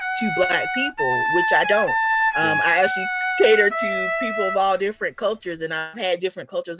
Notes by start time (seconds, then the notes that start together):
0.00 F#5
0.97 A5
1.63 G#5
1.87 A5
2.32 G#5
2.81 F#5
3.70 E5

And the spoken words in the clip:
to black people, which I don't. Um, I actually cater to people of all different cultures, and I've had different cultures